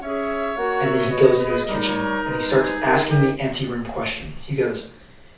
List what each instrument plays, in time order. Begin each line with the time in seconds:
0.00 bassoon C#4, clarinet G#4, oboe C#5, flute E5
0.56 bassoon A#3, clarinet F#4, flute F#5
0.84 flute E5
1.09 bassoon B3, flute D#5
1.38 clarinet G#4, oboe B4
1.67 bassoon G3, clarinet D#4, oboe A#4
1.82 flute C#5
2.24 bassoon G#3, flute B4
2.53 oboe G#4
2.78 bassoon D#3, flute A#4
3.09 oboe G4